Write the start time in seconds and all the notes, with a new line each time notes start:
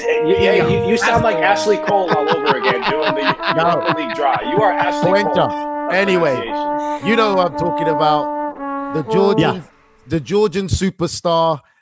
0.00 A#3
1.04 D#4
2.07 G#4
2.58 G4
2.87 D#4
3.37 E4
4.43 D4
5.95 E4
6.48 D4
7.00 C#4
7.52 D4
8.56 C#4
9.04 A3